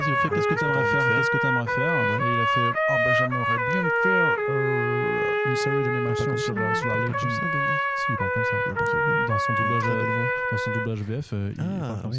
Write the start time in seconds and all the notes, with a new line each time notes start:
0.00 C#5
0.31 G#4
0.55 A#4
1.66 B4
2.19 C#5
2.74 D#5
3.30 C#5
3.57 B4
3.83 A#4
4.37 G#4
6.55 A4
6.81 B4
7.12 C#5
8.18 B4
8.76 A#4
9.29 C#5
9.82 B4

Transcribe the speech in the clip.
Il euh, fait voilà, qu'est-ce que envie de faire, Qu'est-ce que t'aimerais faire Ouais. Et il a fait Ah ben j'aimerais bien faire euh, une série Ah, d'animation comme sur ça, la sur la comme. Si, il parle comme ça. N'importe quoi. Dans son a doublage, très euh, belle voix. dans son doublage VF, euh, il parle Ah, comme oui.